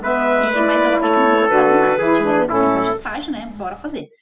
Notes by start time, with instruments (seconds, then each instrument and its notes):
0.00 bassoon G#3, saxophone B3, trumpet B4, clarinet E5
0.52 saxophone E4, clarinet D5
1.00 bassoon A3, trumpet A4, clarinet C#5
1.48 bassoon D3, saxophone F#4, clarinet B4
1.98 bassoon E3, saxophone E4, trumpet G#4
2.23 saxophone D4
2.47 bassoon A2, saxophone C#4, trumpet E4, clarinet A4